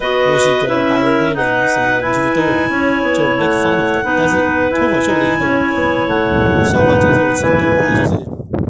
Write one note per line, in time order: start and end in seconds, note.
0.00 0.67 B3
0.00 0.66 F#4
0.00 1.00 B4
0.00 0.68 D#5
0.66 1.35 C#4
0.66 1.32 E4
0.66 1.35 E5
1.02 1.35 A#4
1.32 1.99 D#4
1.32 2.02 D#4
1.32 2.71 B4
1.32 2.01 F#5
2.01 2.35 E4
2.01 4.03 E4
2.01 3.36 G#5
2.36 2.69 D#4
2.69 3.02 C#4
2.69 4.04 C#5
3.02 3.36 B3
3.36 4.03 A3
3.36 4.71 F#5
4.03 4.70 B3
4.03 4.71 D#4
4.03 5.38 B4
4.70 5.03 E4
4.70 6.73 E4
4.70 6.06 G#5
5.07 5.39 D#4
5.39 5.73 C#4
5.39 6.73 C#5
5.73 6.06 B3
6.06 6.72 A3
6.06 7.42 F#5
6.72 7.39 B3
6.72 7.40 D#4
6.72 8.06 B4
7.39 8.06 E3
7.39 7.74 E4
7.39 8.06 G#5
7.76 8.06 D#4